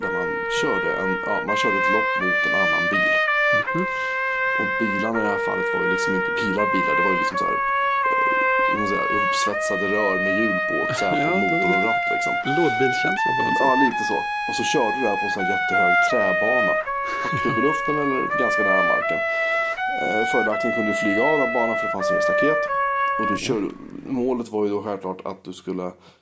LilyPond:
\new Staff \with { instrumentName = "trumpet" } { \time 4/4 \tempo 4 = 82 ais'2 c''4 d''4 | dis''8 d''8 c''2 ais'4~ | ais'4 c''4 cis''4 c''4 | cis''4 dis''2 f''4~ |
f''4 fis''4 a''4 gis''4~ | gis''4 fis''8 f''8 dis''4 cis''4~ | cis''4 d''4 e''4 fis''4 | e''2 d''4 cis''4 | }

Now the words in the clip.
där man körde, en, ja, man körde ett lopp mot en annan bil. Mhm. Och bilarna i det här fallet var ju liksom inte bilar, bilar. Det var ju liksom så här, eh, säga, ihopsvetsade rör med hjul på, så här, Ja, på var motor och ratt liksom. Lådbilskänsla på något sätt. Ja, lite så. Och så körde du det här på en sån här jättehög träbana. Upp i luften eller ganska nära marken. Eh, Följaktligen kunde du flyga av den banan för det fanns inga staket. Och du kör, målet var ju då självklart att du skulle